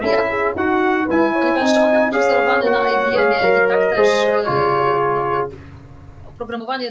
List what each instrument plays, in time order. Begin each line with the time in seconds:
0.00 tuba C#4, trombone E4, horn A4, trumpet E5
0.29 horn G#4
0.55 tuba D#4, horn F#4, trombone F#4, trumpet F#5
1.05 trombone E4, tuba E4, horn B4, trumpet G#5
1.32 horn C#5
1.59 tuba C4, trombone D#4, horn D#5
2.11 tuba C#4, trombone G#4, horn C#5, trumpet F5
2.60 tuba A#3, trombone F#4, trumpet F#5
3.14 tuba G#3, trombone G#4, trumpet F5
3.41 tuba F#3, trombone A#4
3.70 trumpet D#5
3.95 tuba G#3, trombone G#4, horn C5
4.43 tuba C#3, trombone F4, horn G#4, trumpet C#5